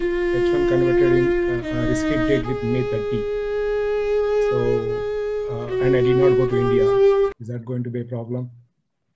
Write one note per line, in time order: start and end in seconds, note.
0.00 1.62 F4
1.62 2.43 D#4
2.43 5.68 G#4
5.68 6.49 F#4
6.50 7.31 G4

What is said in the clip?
H1 converted in uh, a receipt date with May 30. So, and I did not go to India is that going to be a problem?